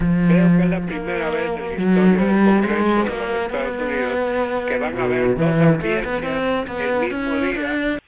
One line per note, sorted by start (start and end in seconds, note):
0.00 0.87 F3
0.90 1.77 A#3
1.77 2.19 F#3
2.19 2.63 G3
2.63 3.07 G#3
3.08 3.50 A#3
3.50 4.92 B3
4.92 5.36 B2
5.36 5.80 E3
5.81 6.03 A3
6.04 6.22 B3
6.22 6.66 C4
6.67 7.10 B3
7.10 7.54 C#4
7.55 7.99 D4